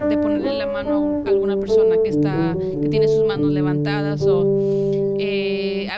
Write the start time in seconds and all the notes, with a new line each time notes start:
0.00 D4
0.43 C#4
0.85 D4
1.25 G3
1.68 A3
2.10 D3
2.34 E3
2.52 F#3
2.73 D3
2.92 A3
3.35 D3
4.19 G3